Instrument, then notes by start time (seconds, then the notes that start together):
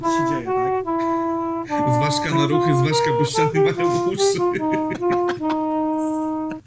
saxophone
0.01 E4
0.44 F#4
0.83 E4
1.66 D4
2.29 E4
2.48 F4
2.88 A#4
3.33 A4
3.51 G4
3.72 F4
4.15 G4
4.34 F4
4.56 D#4
4.97 F4
5.37 D#4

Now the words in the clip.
co się dzieje, tak? Zważka na ruchy, zważka, bo ściany mają uszy.